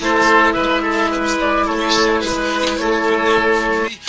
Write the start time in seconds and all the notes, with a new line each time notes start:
0.00 A3 E4 A4 C5
0.52 G#3 B4 E5
0.82 A4
1.11 B4
1.40 D5
1.66 A3 A4 C#5
2.20 G#3 B4
2.77 A3 A4 C#5